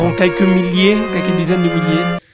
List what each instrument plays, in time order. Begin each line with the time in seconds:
0.00 cello A#3, viola F4, violin A#4 C#5
0.71 cello G#3, viola F#4, violin C5 D#5
1.07 cello F#3
1.45 cello F3, viola G#4, violin D5 F5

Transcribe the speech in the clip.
donc quelques milliers, quelques dizaines de milliers